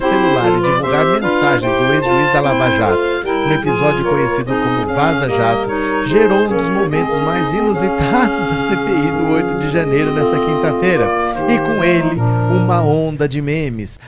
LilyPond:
<<
  \new Staff \with { instrumentName = "oboe" } { \time 4/4 \tempo 4 = 148 c''4. d''8 e''4 f''4 | g''4 a''4 g''4 f''4 | g''4 gis''4 cis''4 dis''4 | f''4 dis''4 cis''4 c''4 |
cis''4 dis''2 f''4~ | f''1 | dis''2. d''4 | c''2 ais'2 | }
  \new Staff \with { instrumentName = "saxophone" } { \time 4/4 g'4 a'8 b'8 c''4 b'4 | c''1 | ais'4 gis'4 ais'4 gis'4~ | gis'4 ais'2 gis'4~ |
gis'8 g'8 gis'2.~ | gis'1~ | gis'8. fis'16 f'2. | g'4 f'8 dis'8 d'2 | }
  \new Staff \with { instrumentName = "clarinet" } { \time 4/4 e'4 f'4 g'4 f'4 | g'4 f'4 e'4 f'4 | e'4 f'2 dis'4 | cis'4 ais4 dis'2 |
cis'4 c'8 cis'8 dis'8 c'8 cis'4~ | cis'1~ | cis'8 c'2~ c'8 ais4~ | ais4 a4 f2 | }
  \new Staff \with { instrumentName = "tuba" } { \time 4/4 c'4 f4 c'4 d'4 | e'4 f'4 c'4 a4 | g4 f4 ais4 c'4 | cis'4 g2 gis4 |
ais4 gis8 ais8 c'8 gis8 cis'4~ | cis'4 cis4. dis8 f8 fis8 | gis4 a2 ais4 | dis4 f4 ais,2 | }
>>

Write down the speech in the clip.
celular e divulgar mensagens do ex-juiz da Lava Jato, no episódio conhecido como Vaza Jato, gerou um dos momentos mais inusitados da CPI do 8 de janeiro nessa quinta-feira. E com ele, uma onda de memes.